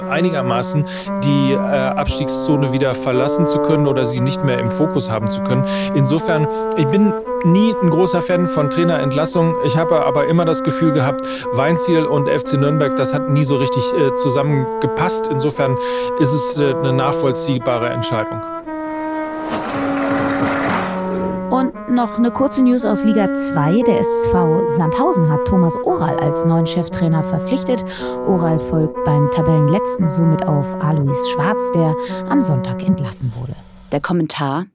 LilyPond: \new Staff \with { instrumentName = "bassoon" } { \time 4/4 \tempo 4 = 58 fis4 g4 c4 d4 | fis4 g4 a4 b4 | c'4 b4 c'4 b4 | c'4 b4 a4 b4 |
e4 e'4 dis'4 cis'4 | fis4 gis4 cis'4 ais4 | b4 e4 fis4 b,4 | b4 fis4 b4 fis4 | }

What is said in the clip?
einigermaßen die äh, Abstiegszone wieder verlassen zu können oder sie nicht mehr im Fokus haben zu können. Insofern, ich bin nie ein großer Fan von Trainerentlassung. Ich habe aber immer das Gefühl gehabt, Weinziel und FC Nürnberg, das hat nie so richtig äh, zusammengepasst. Insofern ist es äh, eine nachvollziehbare Entscheidung. Und noch eine kurze News aus Liga 2. Der SV Sandhausen hat Thomas Oral als neuen Cheftrainer verpflichtet. Oral folgt beim Tabellenletzten somit auf Alois Schwarz, der am Sonntag entlassen wurde. Der Kommentar